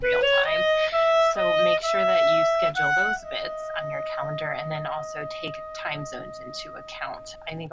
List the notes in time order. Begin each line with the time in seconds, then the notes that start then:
0.02 B4
0.22 C#5
0.44 D#5
0.91 E5
1.35 D#5
1.82 E5
2.74 F#5
3.18 D#5